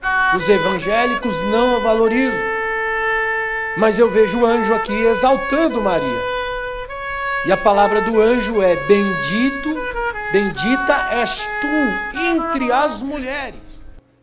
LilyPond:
\new Staff \with { instrumentName = "oboe" } { \time 4/4 \tempo 4 = 148 fis'4 b'4 cis''4 b'4~ | b'4 a'2.~ | a'2 b'4 a'4 | b'4 cis''4 b'2~ |
b'4 cis''2 a'4 | b'4 cis''2. | b'8 ais'8 gis'4 fis'2 | gis'2 fis'8 e'8 dis'4 | }